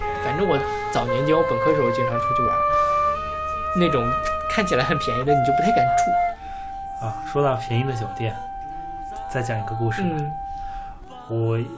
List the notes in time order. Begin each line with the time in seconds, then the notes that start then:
0.00 G#4
1.06 C5
2.11 D5
3.13 D#5
5.26 F5
6.31 G5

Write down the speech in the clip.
反正我早年间我本科时候经常出去玩，那种看起来很便宜的，你就不太敢住。啊，说到便宜的酒店，再讲一个故事吧。嗯我